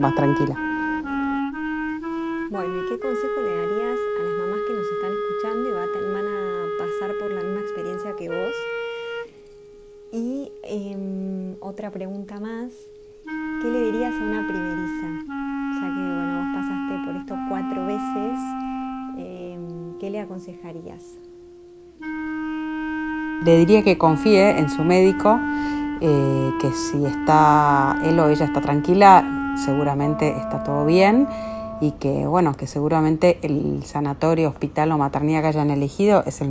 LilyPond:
\new Staff \with { instrumentName = "clarinet" } { \time 4/4 \tempo 4 = 60 e'8 dis'8 cis'8 dis'8 e'8 fis'8 gis'4~ | gis'1~ | gis'16 ais'4 gis'2~ gis'8.~ | gis'4~ gis'16 dis'2 cis'8.~ |
cis'4~ cis'16 c'2 f'8.~ | f'2 dis'2 | cis'4 d'4 e'4 d'4~ | d'4 cis'4 a2 | }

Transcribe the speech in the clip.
más tranquila. Bueno, ¿y qué consejo le darías a las mamás que nos están escuchando y van a pasar por la misma experiencia que vos? Y eh, otra pregunta más, ¿qué le dirías a una primeriza? Ya que, bueno, vos pasaste por esto cuatro veces, eh, ¿qué le aconsejarías? Le diría que confíe en su médico, eh, que si está él o ella está tranquila, seguramente está todo bien y que bueno, que seguramente el sanatorio, hospital o maternidad que hayan elegido es el